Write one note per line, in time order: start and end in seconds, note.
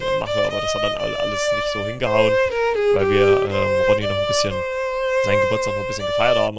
0.00 0.24 C5
0.26 0.50 D5
0.50 0.98 D#5
0.98 1.98 D5
2.04 2.50 C5
2.50 2.75 A#4
2.75 2.99 G#4
2.99 3.49 G4
3.50 4.00 C5
4.01 4.49 D5
4.49 5.99 C5
5.99 6.48 D5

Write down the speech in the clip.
mache, aber das hat dann alles nicht so hingehauen, weil wir ähm, Ronny noch ein bisschen seinen Geburtstag noch ein bisschen gefeiert haben